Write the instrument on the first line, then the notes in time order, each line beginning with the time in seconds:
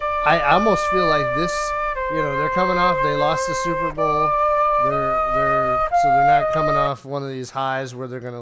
flute
0.00 D5
1.95 C5
3.97 D5
4.90 D#5
5.90 F5
6.39 D#5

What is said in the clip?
I almost feel like this. You know, they're coming off. They lost the Super Bowl. They're they're so they're not coming off one of these highs where they're going to